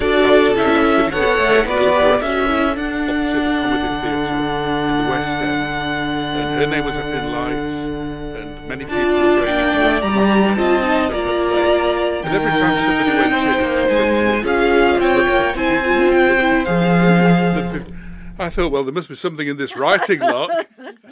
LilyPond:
<<
  \new Staff \with { instrumentName = "violin" } { \time 4/4 \tempo 4 = 108 d''4 e''4 fis''4 d''4 | e''4 fis''2.~ | fis''1~ | fis''1 |
a''4 g''4 ais''4 a''4 | ais''2 g''2~ | g''4 gis''4 f''4 g''4 | gis''4 g''4 f''2 | }
  \new Staff \with { instrumentName = "violin" } { \time 4/4 a'2 cis''4 b'4 | a'1~ | a'1~ | a'1 |
d''2. dis''4 | d''2 ais'2 | c''2 gis'4 cis''4 | c''1 | }
  \new Staff \with { instrumentName = "viola" } { \time 4/4 fis'4 e'4 a'4 fis'8 g'8 | fis'8 e'8 d'2.~ | d'1~ | d'1 |
f'4 d'4 g'4 f'8 dis'8 | f'2 dis'2~ | dis'2 f'2 | e'8 f'4 e'8 gis'2 | }
  \new Staff \with { instrumentName = "cello" } { \time 4/4 d'4 cis'4 b8 a8 b4 | cis'4 d'2 d4~ | d1~ | d1 |
d'4 ais8 a8 g4 c'4 | ais2 dis4 dis'8 d'8 | c'8 ais8 gis4 cis'4 c'8 ais8 | c'2 f2 | }
>>